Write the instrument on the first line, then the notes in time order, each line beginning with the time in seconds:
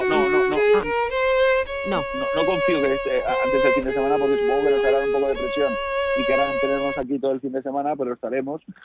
violin
0.00 F#4
0.54 G#4
0.82 A#4
1.10 C5
1.66 C#5
3.27 C5
3.88 G#4
5.34 C#5